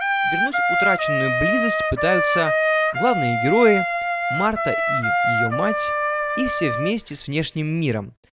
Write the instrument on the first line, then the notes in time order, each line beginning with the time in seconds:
trumpet
0.00 G5
0.52 F5
0.98 D#5
1.96 D5
2.44 D#5
2.94 F5
4.55 E5
5.02 F5
5.50 D5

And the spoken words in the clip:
Вернуть утраченную близость пытаются главные герои, Марта и ее мать, и все вместе с внешним миром,